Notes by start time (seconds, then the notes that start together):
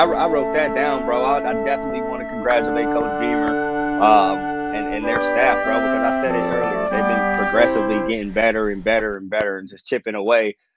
0.00 A3 C#4 A4 E5
2.48 D3 D4 F#5
4.99 B3 G4 D5
5.63 C4 E5
6.25 F3 A4 D5
6.57 B3
6.72 A3
6.89 G3 B3 G4
7.49 C3 E4 C5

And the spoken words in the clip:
I, I wrote that down, bro. I, I definitely want to congratulate Coach Beamer um, and and their staff, bro, because I said it earlier. They've been progressively getting better and better and better and just chipping away.